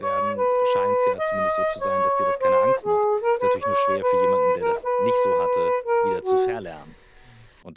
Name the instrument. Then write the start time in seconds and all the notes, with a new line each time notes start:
saxophone
0.00 C#5
0.35 B4
1.17 D#5
1.77 C#5
2.39 C5
2.82 G#4
3.20 A#4
3.38 B4
3.59 C#5
4.00 B4
4.59 A#4
4.83 B4
5.83 A#4
6.20 F#4